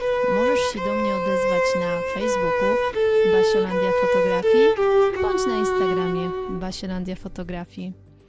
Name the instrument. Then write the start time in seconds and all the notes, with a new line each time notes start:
violin
0.00 B4
0.76 C5
2.20 B4
2.94 A4
3.70 B4
4.42 A4
4.77 G4
5.15 F#4